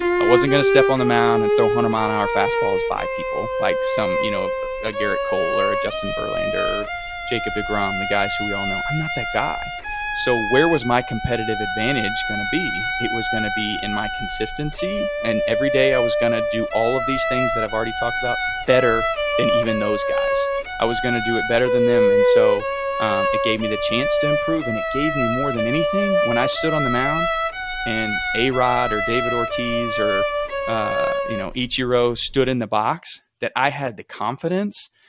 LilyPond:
\new Staff \with { instrumentName = "violin" } { \time 4/4 \tempo 4 = 61 f'8 g'8 gis'4 ais'4 c''4~ | c''4 cis''4 dis''4 f''4~ | f''2 gis''4 fis''4~ | fis''2. d''4~ |
d''4 e''4 fis''4 e''8 d''8 | cis''4 fis''4 b'4 cis''4 | d''4 e''4 d''4 e''4 | fis''4 e''4 d''4 cis''4 | }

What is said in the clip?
I wasn't going to step on the mound and throw 100 mile an hour fastballs by people like some, you know, a Gerrit Cole or a Justin Verlander or Jacob DeGrom, the guys who we all know. I'm not that guy. So where was my competitive advantage going to be? It was going to be in my consistency. And every day I was going to do all of these things that I've already talked about better than even those guys. I was going to do it better than them. And so um, it gave me the chance to improve. And it gave me more than anything when I stood on the mound and A Rod or David Ortiz or uh, you know Ichiro stood in the box, that I had the confidence